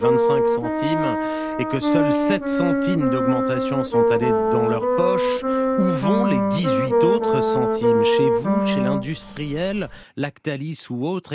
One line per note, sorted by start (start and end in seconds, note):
0.00 0.60 A#3
0.61 1.80 D#4
1.80 2.39 D4
2.39 2.98 C#4
2.98 3.88 C4
3.91 4.19 A#3
4.19 4.78 A3
4.78 5.38 B3
5.41 6.01 C4
6.01 6.61 G3
6.62 6.89 C4
6.89 7.19 A#3
7.19 7.79 A3
7.80 8.40 A#3
8.43 9.03 G3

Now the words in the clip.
25 centimes et que seuls 7 centimes d'augmentation sont allés dans leur poche, où vont les 18 autres centimes? Chez vous, chez l'industriel, Lactalis ou autre?